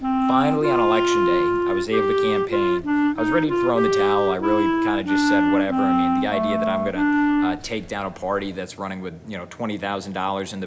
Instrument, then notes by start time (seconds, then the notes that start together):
clarinet
0.00 C4
0.60 F4
1.89 G4
2.48 F4
2.83 D4
3.14 D#4
3.47 F4
3.73 G4
4.39 E4
5.04 D4
5.66 C4
6.27 A3
6.94 D4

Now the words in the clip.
Finally, on election day, I was able to campaign. I was ready to throw in the towel. I really kind of just said whatever. I mean, the idea that I'm going to uh, take down a party that's running with you know twenty thousand dollars in the